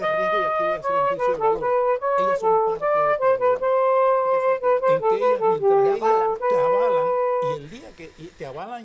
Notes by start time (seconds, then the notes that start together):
0.00 D#5
0.80 C#5
1.16 B4
1.37 A4
1.59 B4
1.98 C#5
2.38 A4
2.79 D5
3.18 C5
3.38 B4
3.60 C5
4.60 B4
4.80 C5
4.99 A4
5.18 B4
5.38 A4
5.58 G4
5.98 A4
6.39 B4